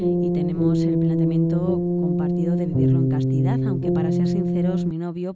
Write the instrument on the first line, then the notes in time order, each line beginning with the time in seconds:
tuba
0.00 F3
0.56 E3
1.64 F3
2.73 C3
3.82 F3